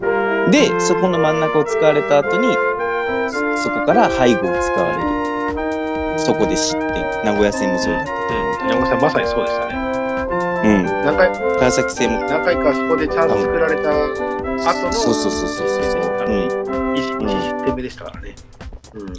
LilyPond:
<<
  \new Staff \with { instrumentName = "trumpet" } { \time 4/4 \tempo 4 = 108 ais'4 c''4 d''4 e''4 | f''4 g''4 f''4 g''4 | gis''4 ais''4 g''2 | f''16 g''4~ g''16 a''4 ais''4 a''8~ |
a''8 g''2 a''4 g''8 | f''4. g''8 f''8 e''4 d''8~ | d''2 e''4 d''4~ | d''2 e''4 d''4 | }
  \new Staff \with { instrumentName = "horn" } { \time 4/4 f'8 e'8 a'4 ais'2 | c''4 ais'4 a'8 d''8 c''4~ | c''4 ais'2.~ | ais'4. c''4 ais'4 c''8~ |
c''8 d''4 c''2 b'8~ | b'8 c''4 g'2~ g'8~ | g'2. fis'4 | g'1 | }
  \new Staff \with { instrumentName = "trombone" } { \time 4/4 ais4 f'2 g'4 | f'4. e'8 f'4 g'4 | f'2 dis'2~ | dis'2~ dis'8 f'4.~ |
f'4. e'4 f'8 e'8 d'8~ | d'8 c'4 d'4 c'4 b8~ | b4 c'8 d'8 e'8 d'8 a4 | b2 c'4 d'4 | }
  \new Staff \with { instrumentName = "tuba" } { \time 4/4 g4 f4 ais4 a8 g8 | a4 ais8 c'8 d'4 e'4 | f'4 d'4 dis'4 dis8 dis'8~ | dis'8 cis'4 c'4 cis'4 c'8~ |
c'8 ais4 c'4 f4 g8~ | g8 a4 b4 c'4 g8~ | g4 a8 b8 c'4 d'4 | g2 c'4 b4 | }
>>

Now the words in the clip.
で、そこの真ん中を使われた後に、そそこから背後を使われる。そこで失点。名古屋戦もそうだったと思うんだ。山本さん、まさにそうでしたね。うん。何回？川崎戦も、何回かそこでチャンス作られた後のそうそうそうそうそうあの、うん一一うん失点目でしたからね。うん。